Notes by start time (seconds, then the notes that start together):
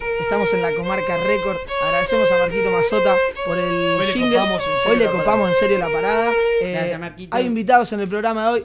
0.00 A#4
0.82 C5
1.68 C#5
2.07 C5
2.50 A#4
2.89 C5
3.35 C#5
4.19 D#5
4.58 C#5
5.01 C5
5.82 A#4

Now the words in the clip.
Estamos en la comarca récord. Agradecemos a Marquito Mazota por el Hoy le jingle. copamos en serio Hoy le la copamos parada. en serio la parada. Eh, Gracias, hay invitados en el programa de hoy.